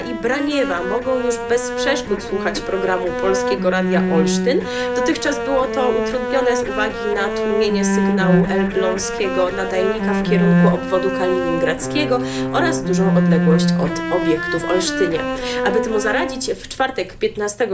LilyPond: \new Staff \with { instrumentName = "cello" } { \time 4/4 \tempo 4 = 117 e'8 dis'8 cis'8 b8 ais4 b4 | gis16 ais16 gis8 ais4 b4 fis4~ | fis4 b4 ais4 a4 | b4 c'8 ais8 a4 g4 |
f8 g8 a8 ais8 c'8 ais8 a8 g8 | f4 c'2 c4~ | c4 f2 e'4 | f'8 e'8 d'8 c'8 b4 c'4 | }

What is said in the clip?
i Braniewa mogą już bez przeszkód słuchać programu Polskiego Radia Olsztyn. Dotychczas było to utrudnione z uwagi na tłumienie sygnału elbląskiego nadajnika w kierunku obwodu kaliningradzkiego oraz dużą odległość od obiektu w Olsztynie. Aby temu zaradzić, w czwartek 15